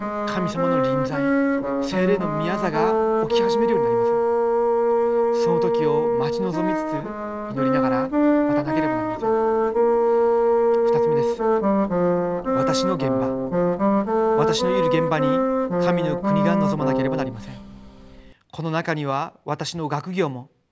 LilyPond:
\new Staff \with { instrumentName = "bassoon" } { \time 4/4 \tempo 4 = 111 gis4 c'4 cis'4 cis8 fis8 | gis4 a4 ais2~ | ais1 | dis'4 gis4 c'4 d'4 |
dis'4 a4 ais2~ | ais4 a8 g8 f4 c'4 | c4 f8 g8 a4 b4 | c'4 f4 g4 c4 | }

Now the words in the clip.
神様の臨在精霊の宮座が起き始めるようになります。その時を待ち望みつつ祈りながら待たなければなりません。二つ目です。私の現場私のいる現場に神の国が望まなければなりません。この中には私の学業も